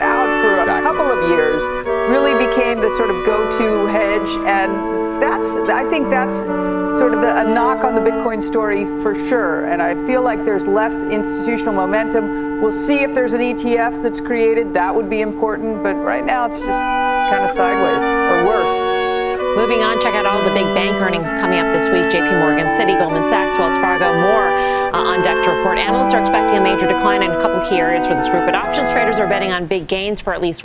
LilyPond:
<<
  \new Staff \with { instrumentName = "flute" } { \time 4/4 \tempo 4 = 65 d''2 e''4 d''4~ | d''4 cis''2 d''4 | e''4 fis''2.~ | fis''1~ |
fis''2 g''4 fis''4~ | fis''4 d''4 e''2 | fis''8 g''8 a''4 g''4 a''4 | g''4 fis''8 e''8 fis''4 e''4 | }
  \new Staff \with { instrumentName = "oboe" } { \time 4/4 a'4 b'4 cis''4 b'4~ | b'4 a'2.~ | a'1~ | a'1~ |
a'2 b'4 cis''8 d''8 | cis''4 b'2 a'4~ | a'4 d''2 c''4 | b'2~ b'8 a'8 gis'4 | }
  \new Staff \with { instrumentName = "clarinet" } { \time 4/4 fis'2 g'4 fis'4 | e'2. d'4~ | d'8 cis'8 d'2.~ | d'1~ |
d'2. cis'4 | fis'2 g'4 cis'4 | d'8 e'8 fis'4 g'4 fis'4 | e'2 dis'4 b4 | }
  \new Staff \with { instrumentName = "bassoon" } { \time 4/4 d'4 b4 ais4 b8 a8 | gis4 a4. g8 fis8 d8 | a4 d2.~ | d1~ |
d4 d'4 b4 ais4~ | ais4 b4 g4 a4 | d4 d'8 cis'8 b4 a4 | g8 a8 b4 b,4 e4 | }
>>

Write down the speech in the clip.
out for a exactly. couple of years, really became the sort of go-to hedge, and that's I think that's sort of a knock on the Bitcoin story for sure. And I feel like there's less institutional momentum. We'll see if there's an ETF that's created. That would be important. But right now, it's just kind of sideways or worse. Moving on, check out all the big bank earnings coming up this week. JP Morgan, Citi, Goldman Sachs, Wells Fargo, more uh, on deck to report. Analysts are expecting a major decline in a couple key areas for this group, but options traders are betting on big gains for at least